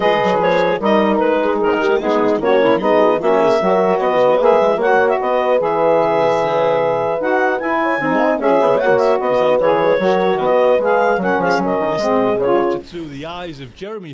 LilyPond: <<
  \new Staff \with { instrumentName = "clarinet" } { \time 4/4 \tempo 4 = 150 dis''4 cis''4 dis''4 b'4 | ais'4 gis'4 cis''4 dis''4 | e''2 dis''4 e''4 | fis''8. e''16 dis''4 e''2~ |
e''2 fis''4 gis''4~ | gis''4 e''4 fis''8 e''8 dis''4 | cis''2 dis''4 f''4 | fis''8 f''8 dis''2 cis''4 | }
  \new Staff \with { instrumentName = "horn" } { \time 4/4 b'2 ais'4. gis'8~ | gis'8 g'8 dis'4 cis'4 gis'4 | fis'8 gis'8 ais'4 b'2 | cis''4 b'2.~ |
b'2.~ b'8 cis''8 | dis''4 cis''2 b'4~ | b'4 ais'4 b'2 | ais'8 gis'8 ais'4 gis'2 | }
  \new Staff \with { instrumentName = "saxophone" } { \time 4/4 gis'2 dis'2~ | dis'4 b4 fis'8 e'8 dis'4 | cis'4 fis'2 gis'4 | fis'2 gis'2~ |
gis'2 fis'4 e'4 | dis'4 gis'4 fis'2 | gis'4 fis'2 gis'4 | cis'2 c'4 f'4 | }
  \new Staff \with { instrumentName = "bassoon" } { \time 4/4 gis8 fis8 f4 g4 gis4 | dis4 gis4 ais4 b4 | ais4 fis4 b4 ais8 gis8 | ais4 b4 e2~ |
e2 dis'4 e'4 | c'4 cis'8 b8 ais4 b4 | e4 fis4 b4 gis4 | fis8 f8 fis8 dis8 gis4 cis4 | }
>>